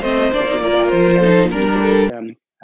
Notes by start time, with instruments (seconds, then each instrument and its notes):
0.00 cello A3, viola C4, violin C5 D#5
0.32 cello A#3, viola D4, violin D5
0.45 viola D#4
0.63 viola F4, violin A#4
0.88 cello F3, violin C5
1.19 viola D#4, violin A4
1.49 cello G3, viola D4, violin A#4
1.82 violin A4